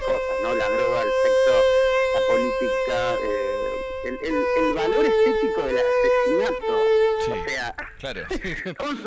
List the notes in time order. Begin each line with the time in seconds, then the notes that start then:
0.00 C5
4.29 B4
4.76 A4
5.68 B4
6.60 A4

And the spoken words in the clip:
cosas, ¿no? La droga, el sexo, la política, eh, el, el, el, valor estético del asesinato. Sí, o sea, claro. estamos